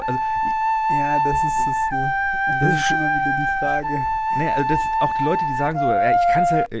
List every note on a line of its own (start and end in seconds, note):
0.00 1.90 A5
1.90 3.81 G5
3.81 5.72 A5
5.73 6.66 F5